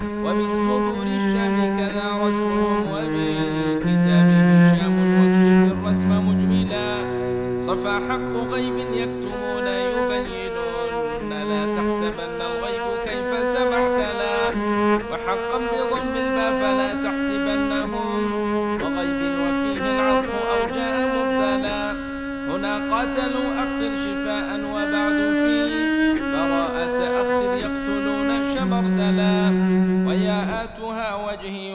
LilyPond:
\new Staff \with { instrumentName = "cello" } { \time 4/4 \tempo 4 = 63 gis4 g4 gis4 dis4 | f4 fis4 fis,4 b,4~ | b,4.~ b,16 b4 ais4 gis16~ | gis8. ais4 b4 ais8 gis8 ais16~ |
ais8. c'4 cis'4 gis4 cis'16~ | cis'8. c'8 ais8 c'4 cis'4~ cis'16~ | cis'2 d'4 dis'8 cis'8 | b4 cis'4 fis2 | }